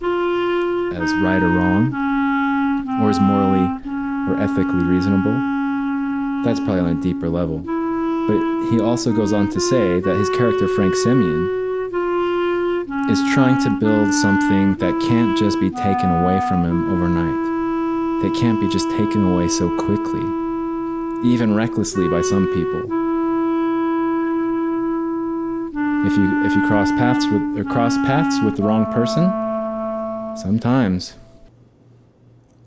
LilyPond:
\new Staff \with { instrumentName = "clarinet" } { \time 4/4 \tempo 4 = 63 f'4 dis'4 cis'4 c'4 | cis'1 | e'4. dis'8 f'8 fis'4.~ | fis'8 f'4 cis'4 d'4 e'8~ |
e'8 b4 e'2~ e'8~ | e'2. fis'4 | e'2. d'4~ | d'4 cis'4 a2 | }